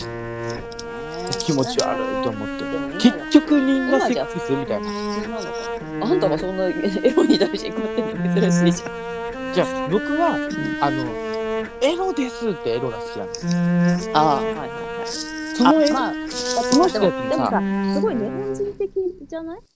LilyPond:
\new Staff \with { instrumentName = "cello" } { \time 4/4 \tempo 4 = 103 ais,4 ais2 c'4 | cis'4 d'8 dis'8 f'4 ais4 | gis4 ais4 dis4 dis'4~ | dis'4 a4 f4 ais4 |
c'4 d'4 dis'4 a4 | ais2. f4 | a4 ais4 dis'2 | b4 c'4 g4 c4 | }